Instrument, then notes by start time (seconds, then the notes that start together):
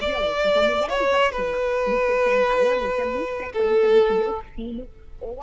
violin
0.00 D5
0.89 C#5
1.32 B4
3.53 A4